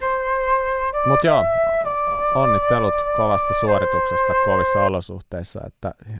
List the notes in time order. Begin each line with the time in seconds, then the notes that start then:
0.00 C5
0.92 D5
1.24 E5
1.84 D5
3.67 C5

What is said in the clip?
Mutta joo, onnittelut kovasta suorituksesta kovissa olosuhteissa, että